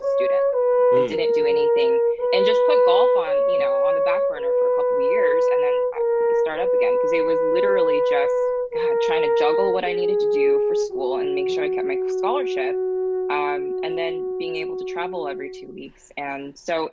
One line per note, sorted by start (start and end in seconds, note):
0.00 0.53 C#5
0.53 1.07 B4
1.09 2.18 A#4
2.18 3.25 B4
3.25 4.34 C#5
4.35 5.95 B4
5.95 6.50 A#4
6.54 8.71 B4
8.71 9.80 A#4
9.82 10.89 G#4
10.89 15.80 F#4